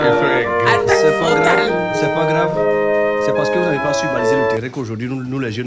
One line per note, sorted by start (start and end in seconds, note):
0.00 0.64 A#3
0.00 0.44 D4
0.00 0.44 F4
0.00 0.42 A#4
0.43 0.85 F4
0.43 1.91 A#4
0.43 0.84 D5
0.65 0.85 G#3
0.85 1.26 G3
0.85 1.27 A#3
0.85 1.27 D#5
1.26 1.47 G#3
1.26 1.67 D4
1.26 1.67 F5
1.48 1.68 G3
1.67 1.89 F3
1.67 3.75 D#4
1.67 2.50 G5
1.89 2.51 D#3
1.89 2.11 G#4
2.11 2.53 A#4
2.53 3.77 G#3
2.53 3.78 C5
2.53 3.34 D#5
3.34 4.17 G#5
3.75 4.19 C#4
3.75 4.57 E4
3.75 4.57 C#5
4.17 4.57 A3
4.17 4.57 A5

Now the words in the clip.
Attaque C'est pas frontale. grave. C'est pas grave. C'est parce que vous n'avez pas su baliser le terrain qu'aujourd'hui, nous, nous, les jeunes,